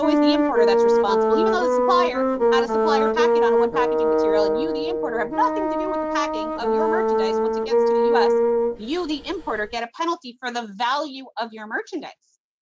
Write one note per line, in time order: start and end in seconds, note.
0.00 0.53 D4
0.53 1.05 A#3
1.05 1.57 A3
1.57 2.10 B3
2.12 2.38 C4
2.38 2.65 A#3
2.66 3.14 A3
3.14 3.68 A#3
3.71 5.30 D#3
5.30 6.60 D#4
6.60 7.67 A3
7.68 8.74 A#3